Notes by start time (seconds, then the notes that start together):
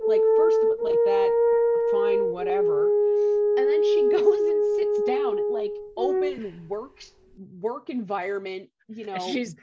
0.00 A4
0.78 A#4
2.38 G#4
5.96 F#4